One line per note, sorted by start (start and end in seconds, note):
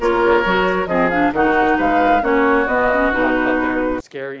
0.00 0.45 A#3
0.00 0.45 F4
0.00 0.89 A#4
0.00 0.86 C#5
0.45 0.86 F#3
0.45 0.88 F#4
0.86 1.31 F3
0.86 1.10 C4
0.86 1.33 G#4
0.86 1.09 D#5
1.09 1.33 D4
1.09 1.32 F5
1.32 1.77 D#3
1.32 2.21 D#4
1.32 1.77 F#4
1.32 1.78 F#5
1.77 2.22 G#3
1.77 2.22 B4
1.77 2.24 F5
2.21 2.66 A#3
2.21 2.66 C#4
2.21 4.00 F#4
2.21 2.67 C#5
2.66 3.11 B3
2.66 2.90 B3
2.66 3.11 D#5
2.92 3.12 C#4
3.11 4.00 B2
3.11 4.00 D#4
3.11 4.00 B4